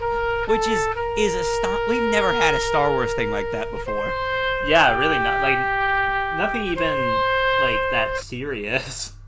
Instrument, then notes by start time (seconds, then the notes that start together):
oboe
0.00 A#4
0.47 A4
0.95 A#4
3.86 C5
4.86 G4
6.76 C5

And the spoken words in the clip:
which is is a st- we've never had a Star Wars thing like that before. Yeah, really not like nothing even like that serious.